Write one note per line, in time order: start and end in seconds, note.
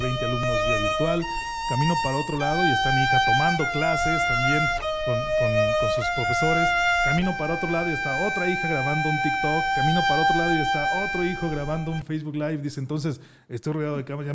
0.00 1.19 D#5
1.21 2.39 A#5
2.39 3.59 G5
3.59 4.79 F5
4.81 6.00 D#5
6.00 7.20 F5
7.21 12.01 G5